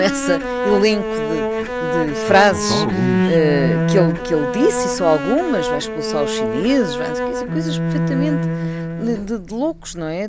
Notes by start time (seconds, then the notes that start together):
0.00 C#4
0.41 B3
0.82 A3
1.66 B3
2.09 A3
2.46 G#3
2.91 F#3
3.31 E3
4.18 B3
4.98 C#4
5.38 B3
5.81 A3
6.66 B3
7.47 E3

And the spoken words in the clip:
esse elenco de, de frases uh, que, ele, que ele disse, e só algumas, vai expulsar os chineses, vai, coisas perfeitamente de, de, loucos, não é?